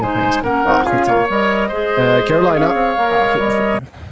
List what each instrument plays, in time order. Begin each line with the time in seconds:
0.00 bassoon G#3, clarinet D#4, oboe C5, flute G#5
0.43 bassoon A#3, clarinet C#4, oboe A#4, flute F#5
0.64 bassoon C4, clarinet D#4
0.82 bassoon C#4, clarinet F4, oboe G#4, flute F5
1.06 bassoon A#3, oboe C#5
1.28 bassoon G3, clarinet A#4, flute D#5
1.68 bassoon G#3, clarinet G#4, oboe C5
2.54 bassoon C#4, oboe C#5, flute F5
2.73 bassoon C4
2.97 bassoon A#3, clarinet A#4
3.18 bassoon G#3
3.38 bassoon G3, flute D#5